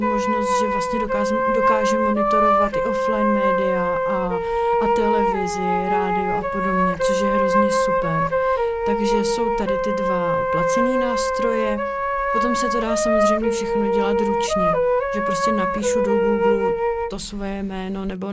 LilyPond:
\new Staff \with { instrumentName = "flute" } { \time 4/4 \tempo 4 = 112 b'2 c''2 | d''4 c''2. | ais'2 gis'2 | cis''4 c''2 cis''8 c''8 |
ais'2 c''2~ | c''2 cis''2 | dis''4 ais'2 dis''8 b'8 | cis''4. b'8 ais'2 | }